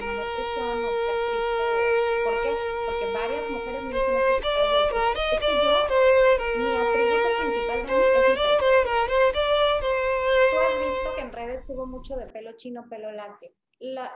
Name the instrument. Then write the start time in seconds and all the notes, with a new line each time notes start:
violin
0.00 A#4
3.92 C5
4.43 D5
4.91 A#4
5.15 D#5
5.41 D5
5.88 C5
6.38 A#4
7.88 C5
8.36 D5
8.60 C5
8.84 A#4
9.08 C5
9.34 D5
9.81 C5